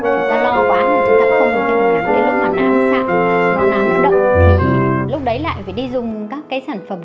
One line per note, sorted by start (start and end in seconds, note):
0.00 0.51 A#3
0.00 0.26 C#4
0.00 0.53 C#5
0.00 0.52 F#5
0.29 0.54 D#4
0.52 1.05 G#3
0.52 1.28 F4
0.52 1.54 C5
0.52 2.52 F5
1.05 1.52 A3
1.28 1.53 D#4
1.52 2.03 A#3
1.52 2.04 C#4
1.52 2.03 A#4
2.03 2.56 B3
2.03 2.56 D4
2.03 2.29 G#4
2.29 3.05 G4
2.52 3.07 C4
2.52 3.03 E5
2.58 4.10 C4
3.07 3.58 F3
3.07 3.57 A4
3.07 3.58 F5
3.57 3.84 G3
3.57 4.34 G4
3.57 4.08 E5
3.86 4.07 F3
4.07 4.32 G3
4.07 4.60 B3
4.07 4.58 D5
4.32 4.58 F2
4.32 4.60 F4
4.58 5.11 C3
4.58 5.11 G3
4.58 5.12 E4
4.58 5.09 C5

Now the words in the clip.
chúng ta lo quá là chúng ta cũng không dùng kem chống nắng. Đến lúc mà nám sạm, nó nám nó đậm thì lúc đấy lại phải đi dùng các cái sản phẩm